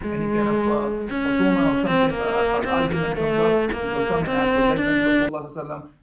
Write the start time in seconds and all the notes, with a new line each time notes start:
0.02 G#3
1.10 C#4
1.86 C4
2.10 A#3
2.64 C4
2.92 A#3
3.16 A3
3.72 A#3
4.26 C4
4.76 D4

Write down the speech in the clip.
Any kind of uh, khusuma or something, uh, uh, argument comes up, people come and ask for judgment to Rasulullah.